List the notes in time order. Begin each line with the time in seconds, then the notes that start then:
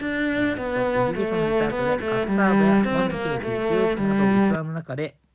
0.00 D4
0.57 B3
1.15 A3
1.70 B3
2.00 A3
2.27 G3
2.84 C4
3.10 A#3
3.42 A3
3.97 G3